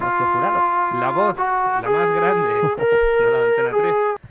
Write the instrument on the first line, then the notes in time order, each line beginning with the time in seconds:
trombone
0.00 F4
1.37 F#4
1.85 G#4
2.77 A#4
3.71 G#4